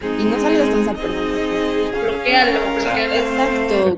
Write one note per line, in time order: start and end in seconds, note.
0.01 0.97 G#3
0.01 0.98 C4
0.01 0.98 D#4
0.01 0.95 G#4
0.95 1.93 C4
0.95 1.93 D#4
0.95 2.43 G#4
0.95 1.91 D#5
1.93 2.89 C#4
1.93 2.90 C#4
1.93 3.83 F5
2.43 2.88 A#4
2.88 3.83 A3
2.88 3.83 C4
2.88 3.83 C5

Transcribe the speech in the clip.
Y no salgas con esa persona. Bloquealo, bloquealo. Exacto.